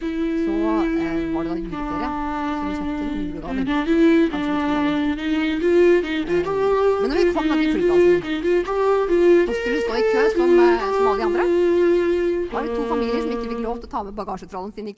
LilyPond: \new Staff \with { instrumentName = "viola" } { \time 4/4 \tempo 4 = 139 e'1 | d'1 | c'8 d'8 e'4 d'2 | dis'4 f'4 dis'8 f'8 g'4~ |
g'8 f'8 dis'4 f'4 dis'8 f'8 | g'4 f'4 ais'4 a'4 | f'4 g'4 f'2~ | f'4 ais2. | }